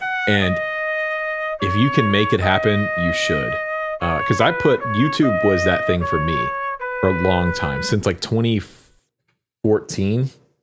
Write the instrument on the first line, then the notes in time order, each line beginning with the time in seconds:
trumpet
0.00 F#5
0.41 D#5
1.59 C#5
2.41 D#5
4.00 C#5
4.39 B4
4.80 C#5
5.22 D#5
6.00 C#5
6.79 B4